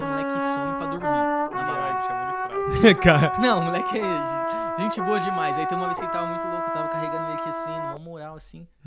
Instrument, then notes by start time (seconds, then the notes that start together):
trombone
0.00 C#4
1.00 D4
1.51 F#4
2.51 G4
2.97 F#4
4.00 E4
4.98 F#4
6.00 E4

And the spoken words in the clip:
o moleque some pra dormir na Ih, balada. te chamou de fraco. Cara, Não, o moleque é gente boa demais. Aí tem uma vez que ele tava muito louco, eu tava carregando ele aqui assim, numa moral assim.